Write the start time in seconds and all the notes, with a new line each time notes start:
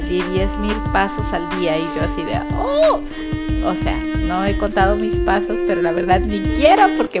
0.00 D4
3.11 D#4
4.72 F4
6.29 D#4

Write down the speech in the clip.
de 10 mil pasos al día y yo así de, oh, o sea, no he contado mis pasos, pero la verdad ni quiero porque